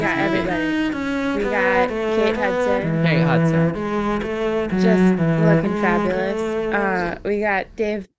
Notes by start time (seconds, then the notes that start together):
0.00 E4
0.47 D#4
0.92 C#4
1.43 B3
1.89 A3
2.35 B3
2.83 E3
3.74 G#3
4.22 A3
4.71 F#3
5.18 E3
5.64 G#3
6.11 A3